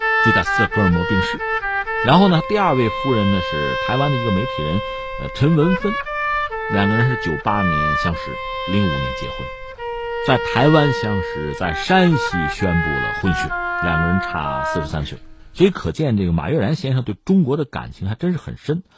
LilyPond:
\new Staff \with { instrumentName = "oboe" } { \time 4/4 \tempo 4 = 129 a'4 g'8 a'8 ais'4 a'8 g'8 | a'8 ais'8 c''2.~ | c''1 | b'8 cis''8 d''4 a'2 |
d''4. c''2~ c''8~ | c''4 ais'2.~ | ais'4 g'8 gis'8 ais'8 g'8 gis'4~ | gis'8 fis'8 f'2 dis'4 | }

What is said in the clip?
就在斯德哥尔摩病逝。然后呢，第二位夫人呢是台湾的一个媒体人，呃，陈文芬，两个人是九八年相识，零五年结婚，在台湾相识，在山西宣布了婚讯，两个人差四十三岁。所以可见，这个马悦然先生对中国的感情还真是很深。